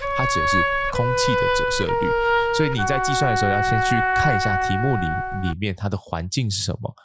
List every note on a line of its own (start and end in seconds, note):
0.00 0.92 C#5
0.93 1.85 B4
1.87 2.77 A#4
2.77 5.53 F#4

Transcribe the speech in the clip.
它指的是空气的折射率，所以你在计算的时候要先去看一下题目里里面它的环境是什么。